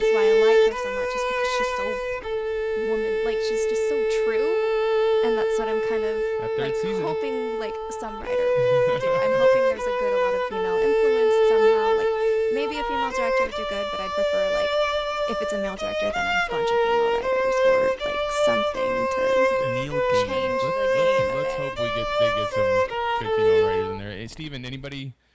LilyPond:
\new Staff \with { instrumentName = "violin" } { \time 4/4 \tempo 4 = 80 a'4 b'2 a'4~ | a'1~ | a'2. b'4 | c''4 b'4 a'2~ |
a'4 ais'8 c''8 d''2~ | d''4 dis''8 f''8 ais'4 c''4 | d''4 c''4. b'8 c''4~ | c''4 d''4 c''8 ais'8 a'4 | }